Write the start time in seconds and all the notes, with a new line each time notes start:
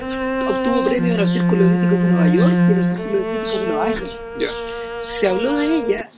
0.00 C4
0.97 F3
2.97 A3
3.98 A#3